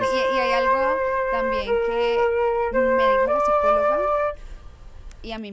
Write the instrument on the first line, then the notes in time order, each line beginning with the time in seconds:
flute
0.00 C5
1.66 A#4
2.73 C5
3.26 D5